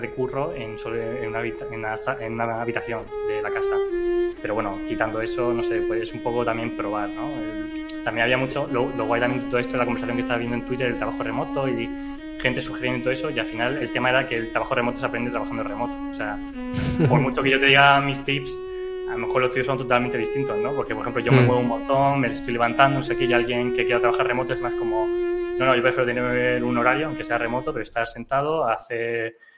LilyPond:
\new Staff \with { instrumentName = "viola" } { \time 4/4 \tempo 4 = 69 gis'2. ais'8 gis'8 | g'8 f'8 dis'4 f'4 dis'4~ | dis'2 cis'4 c'4 | cis'2 dis'2~ |
dis'4 cis'2 b4 | cis'4 fis'2 gis'4 | cis'2 dis'8 f'8 fis'4 | f'2 dis'2 | }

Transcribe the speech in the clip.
de curro en, en, una, en, una, habitación de la casa. Pero bueno, quitando eso, no sé, pues es un poco también probar, ¿no? también había mucho, lo, lo, guay también de todo esto, la conversación que estaba viendo en Twitter, el trabajo remoto y gente sugiriendo todo eso, y al final el tema era que el trabajo remoto se aprende trabajando remoto. O sea, por mucho que yo te diga mis tips, a lo mejor los tuyos son totalmente distintos, ¿no? Porque, por ejemplo, yo me mm. muevo un montón, me estoy levantando, no sé qué, y alguien que quiera trabajar remoto es más como, no, no, yo prefiero tener un horario, aunque sea remoto, pero estar sentado, hacer